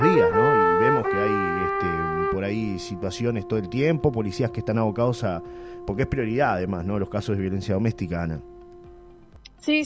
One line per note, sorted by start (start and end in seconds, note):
0.00 0.14 A4
0.14 0.31 A#4
0.32 1.00 A4
1.03 2.37 G4
2.37 9.36 F4